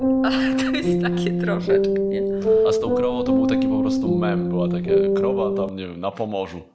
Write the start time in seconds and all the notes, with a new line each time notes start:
0.00 C4
0.82 F3
1.65 G3
2.44 A3
2.86 B3
3.25 C4
4.04 F3
4.87 G3